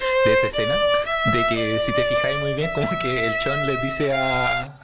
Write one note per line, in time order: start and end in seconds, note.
0.00 0.51 C5
0.53 1.05 D5
1.05 1.56 E5
1.56 2.59 D5
2.61 4.11 E5
4.11 4.62 F5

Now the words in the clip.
de esa escena, de que si te fijáis muy bien, como que el Chon les dice a...